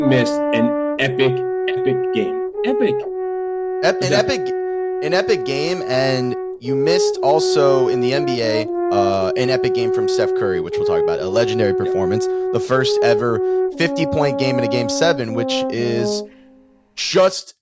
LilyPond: \new Staff \with { instrumentName = "horn" } { \time 4/4 \tempo 4 = 118 d'2 fis'2~ | fis'4 gis'4 fis'2~ | fis'1~ | fis'4 gis'4 fis'2 |
f'8 dis'8 f'4 fis'2~ | fis'4 gis'4 fis'2~ | fis'4 gis'4 fis'4 cis'4~ | cis'2 c'4 gis4 | }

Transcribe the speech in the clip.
missed an epic, epic game. Epic. Ep- an epic, an epic game, and you missed also in the NBA uh, an epic game from Steph Curry, which we'll talk about, a legendary performance, the first ever 50 point game in a game seven, which is just